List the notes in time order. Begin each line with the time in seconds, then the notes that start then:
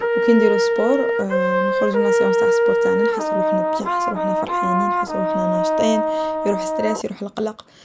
0.00 A#4
1.29 C5
1.93 A#4
3.18 D#4
3.84 F4
4.15 D#4
4.47 F4
5.07 D#4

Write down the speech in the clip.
وكي نديرو sport نخرج من séance تاع sport تاعنا نحس روحنا bien نحس روحنا فرحانين نحس روحنا ناشطين يروح stress يروح القلق